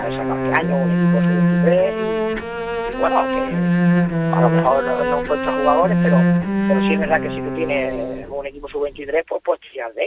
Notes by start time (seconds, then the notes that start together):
0.00 C3
0.62 F3
1.78 A3
2.39 A#3
2.92 C4
3.51 F3
4.09 E3
4.67 B3
5.27 C4
5.83 F3
6.44 G3
7.05 C3